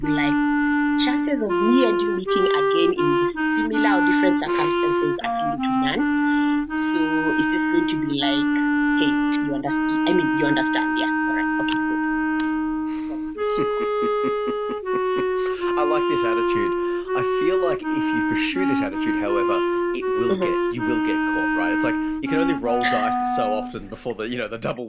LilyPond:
\new Staff \with { instrumentName = "clarinet" } { \time 4/4 \tempo 4 = 81 d'2 f'4 g'4 | f'8 dis'8 d'4 f'4 ais8 c'8 | d'4 dis'2 d'4~ | d'4 dis'2.~ |
dis'2 gis'2 | fis'4 f'2 fis'4 | dis'4 cis'8 dis'8 f'4 fis'8 f'8 | dis'2 cis'8 b4. | }